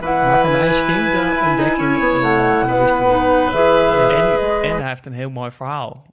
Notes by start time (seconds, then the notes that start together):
0.00 E3 E4 B4 F#5
0.43 G#5
1.34 E4
1.56 D#4
1.77 C#4 C#5
1.99 B3
2.21 A3 F#5
2.65 B3 B4
3.07 D#4
3.52 E3 G#4 E5
4.37 G#3 D#5